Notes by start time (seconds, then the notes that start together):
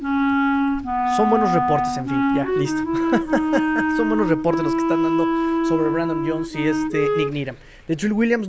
0.00 C#4
0.83 B3
2.04 C#4
2.43 F#4
2.63 D#4
2.84 E4
3.24 D#4
4.46 E4
6.49 D#4
6.90 G#4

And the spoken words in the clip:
Son buenos reportes, en fin, ya, listo. Son buenos reportes los que están dando sobre Brandon Jones y este Nick Needham. De Trill Williams